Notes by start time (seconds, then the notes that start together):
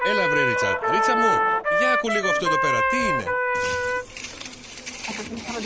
0.00 B4
0.82 A4
1.64 D5
2.07 E5
2.22 D5
2.44 C5
3.25 B4